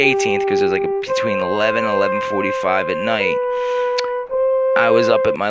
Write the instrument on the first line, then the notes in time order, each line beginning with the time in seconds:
horn
0.01 G4
1.07 C5
3.19 B4
4.29 C5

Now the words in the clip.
18th, because it was like a, between 11 and 11.45 at night, I was up at my